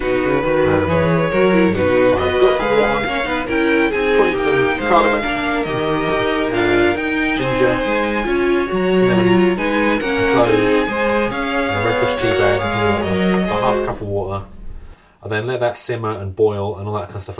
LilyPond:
<<
  \new Staff \with { instrumentName = "violin" } { \time 4/4 \tempo 4 = 138 b'2 cis''2 | b'4 dis''4 f''2 | g''4 gis''4 g''4 f''4~ | f''4 dis''2 f''4 |
g''4 gis''2. | ais''2 gis''4 fis''4 | gis''2 f''2 | fis''4 f''4 dis''2 | }
  \new Staff \with { instrumentName = "violin" } { \time 4/4 fis'4 b'2 ais'4 | fis'4 b'2 cis''8 b'8 | ais'4 gis'4 g'4 c''4 | ais'1~ |
ais'4 c''2 cis''4~ | cis''2 b'4 ais'4 | gis'4 c''4 cis''2~ | cis''2. c''4 | }
  \new Staff \with { instrumentName = "viola" } { \time 4/4 dis'4 fis'4 gis'4 fis'8 e'8 | dis'4 fis'4 gis'4 cis'8 dis'8 | e'4 dis'2. | d'4 g'2 f'4 |
dis'2. f'4 | fis'4 f'4 dis'4 cis'4 | dis'4 gis'2. | fis'4 gis'4 ais'4 gis'8 fis'8 | }
  \new Staff \with { instrumentName = "cello" } { \time 4/4 b,8 cis8 dis4 e4 fis4 | b,4 b8 ais8 gis4 ais8 b8 | cis'4 c'4 ais4 gis4 | ais4 dis4 dis'4 d'4 |
dis'4 c'4 gis4 cis'4 | fis2 gis4 ais4 | c'4 gis4 cis'4 b4 | ais4 gis4 fis4 gis4 | }
>>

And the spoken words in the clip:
um, is I've got some water, put in some cardamom, some, some uh, ginger, cinnamon, and cloves, and a red bush tea bag and some water, about half a cup of water. I then let that simmer and boil and all that kind of stuff.